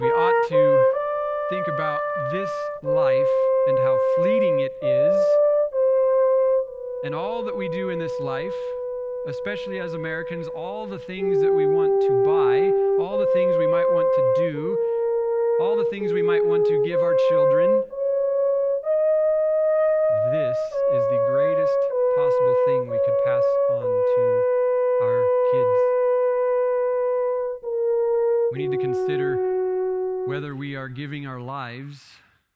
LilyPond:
\new Staff \with { instrumentName = "horn" } { \time 4/4 \tempo 4 = 63 ais'8 c''8 d''2 c''4~ | c''4 d''4 c''4 b'4~ | b'2.~ b'8. g'16~ | g'4.~ g'16 c''4. ais'8.~ |
ais'8. gis'4 c''4 cis''4 dis''16~ | dis''4.~ dis''16 cis''4~ cis''16 b'4 | cis''4 b'2.~ | b'4 ais'4 fis'2 | }